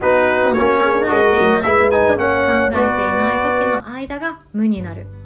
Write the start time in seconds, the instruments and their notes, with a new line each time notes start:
0.00 tuba B3, trombone D#4, horn F#4, trumpet B4
0.53 tuba A#3, trombone C#4, trumpet C#5
0.82 horn G#4
1.06 tuba G#3, trombone F#4, horn A#4, trumpet D#5
1.39 tuba F#3
1.62 tuba G#3, trombone E4, horn B4, trumpet E5
1.90 trombone D#4, trumpet G#5
2.16 tuba A#3, trombone C#4, horn C#5, trumpet F#5
2.74 tuba B3, trombone F#4, horn B4, trumpet D5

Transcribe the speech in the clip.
その考えていない時と考えていない時の間が無になる。